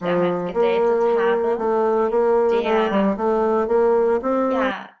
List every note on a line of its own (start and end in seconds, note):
0.00 0.53 F3
0.53 1.57 A#3
1.57 2.10 A3
2.10 2.63 A#3
2.63 2.89 A3
2.90 3.16 G3
3.17 3.67 A3
3.67 4.20 A#3
4.22 4.71 C4